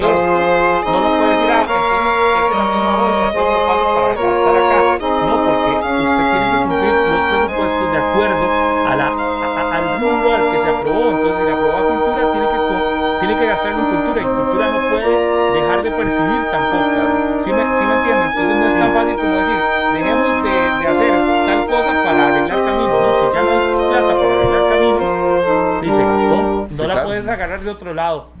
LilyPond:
<<
  \new Staff \with { instrumentName = "violin" } { \time 4/4 \tempo 4 = 72 c''4 dis''4 f''4 dis''4~ | dis''4 cis''4 dis''4 f''4 | g''4 gis''2 f''4~ | f''4 g''2.~ |
g''4. gis''8 ais''4 g''4~ | g''4 gis''2 g''4 | gis''8 g''8 f''4 g''4 dis''4 | f''8 dis''8 d''4 c''4 ais'4 | }
  \new Staff \with { instrumentName = "saxophone" } { \time 4/4 gis'2 cis''2 | c''4 ais'4 gis'2 | ais'4 c''2. | ais'1~ |
ais'4 c''4 d''4 ais'4~ | ais'4 c''4 ais'2 | c''4. ais'4. c''4~ | c''4. ais'4 a'8 g'4 | }
  \new Staff \with { instrumentName = "saxophone" } { \time 4/4 f'4 dis'4 ais'2 | gis'4 f'4 dis'4 cis'4~ | cis'4 dis'2. | d'4 dis'2.~ |
dis'2 f'4 dis'4~ | dis'2 f'4 dis'4~ | dis'4 f'4 dis'8 f'8 g'4 | f'2~ f'8 dis'8 d'4 | }
  \new Staff \with { instrumentName = "bassoon" } { \time 4/4 f4 c'4 ais4 g4 | gis4 ais4 c'4 cis'4 | ais4 gis2. | ais4 dis2. |
dis'8 d'8 c'4 ais4 dis'4 | d'4 c'4 d'4 dis'4 | c'4 d'4 dis'8 d'8 c'8 ais8 | a4 ais4 f4 g4 | }
>>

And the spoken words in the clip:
esto, no lo puede decir, ah, entonces es de la misma bolsa, entonces me lo paso para gastar acá. No, porque usted tiene que cumplir los presupuestos de acuerdo a la, al rubro al que se aprobó. Entonces, si le aprobó a cultura, tiene que, tiene que gastarlo en cultura. Y cultura no puede dejar de percibir tampoco. Claro. ¿Sí me, sí me entiende? Entonces, no es tan fácil como decir, dejemos de, hacer tal cosa para arreglar caminos. No, si ya no hay plata para arreglar caminos, dice gastó. No la puedes agarrar de otro lado.